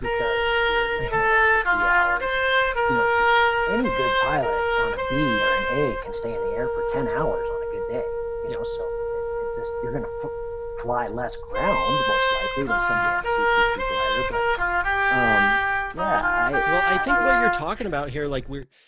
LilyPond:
\new Staff \with { instrumentName = "oboe" } { \time 4/4 \tempo 4 = 109 ais'2 a'4 f'4 | c''4 ais'2 c''4 | ais'4 c''2 ais'4~ | ais'1~ |
ais'1~ | ais'4 c''2 f'4 | ais'4 c''4 ais'8 f'8 g'4~ | g'4 dis'8 f'8 g'4 f'4 | }